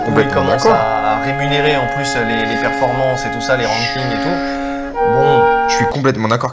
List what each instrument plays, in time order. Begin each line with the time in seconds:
0.00 bassoon C#3, clarinet C#4, oboe G#4, flute F5
3.94 bassoon C#4
4.93 bassoon A#3, oboe A#4, flute G5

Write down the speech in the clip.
complètement commence d'accord. à, à rémunérer en plus les, les performances et tout ça, les rankings et tout. Bon, Je suis complètement d'accord.